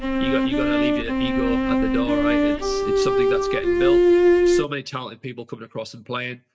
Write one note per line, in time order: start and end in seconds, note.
0.00 0.51 C4
0.51 1.02 D4
1.07 2.06 C4
2.06 2.58 D4
2.60 3.63 G4
3.63 4.64 F4